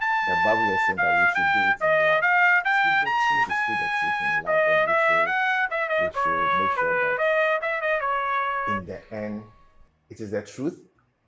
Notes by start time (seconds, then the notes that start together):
0.00 A5
0.96 F5
1.34 G5
1.80 D#5
2.21 F5
2.64 G5
3.05 A#5
3.49 G#5
4.45 D#5
4.86 E5
5.26 F#5
5.70 E5
5.88 D#5
6.14 C#5
6.76 B4
7.18 D#5
7.61 E5
7.81 D#5
8.00 C#5